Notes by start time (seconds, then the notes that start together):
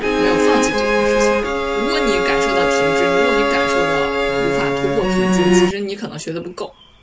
0.00 C4 D#4 G#4 G#5
0.70 G#3 G#4 C5
1.42 C#4 C#5 F5
4.29 C#3
5.01 F#3 F#4 A#5
5.35 F4